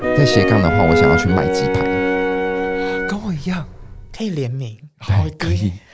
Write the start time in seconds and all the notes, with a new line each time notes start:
0.00 B3 D#4 F#4 D#5
0.30 A#3 C#4
0.63 G#3 B3 G#4 F5
1.25 F#3 C#4 A#4 F#5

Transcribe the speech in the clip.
在斜杠的话，我想要去卖鸡排，跟我一样，可以联名，对，可以